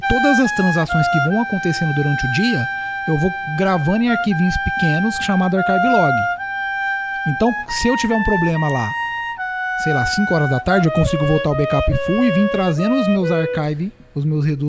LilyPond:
\new Staff \with { instrumentName = "clarinet" } { \time 4/4 \tempo 4 = 141 g''4 gis''4 f''4 g''4~ | g''1~ | g''4. f''8 g''2~ | g''4 f''2 g''4~ |
g''4. gis''8 ais''4 a''4 | ais''2 fis''2~ | fis''4 f''8 dis''8 cis''4 dis''4 | cis''2 dis''4 b'4 | }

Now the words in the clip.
todas as transações que vão acontecendo durante o dia, eu vou gravando em arquivinhos pequenos chamado archive log. Então, se eu tiver um problema lá, sei lá, 5 horas da tarde, eu consigo voltar o backup full e vir trazendo os meus archive, os meus redo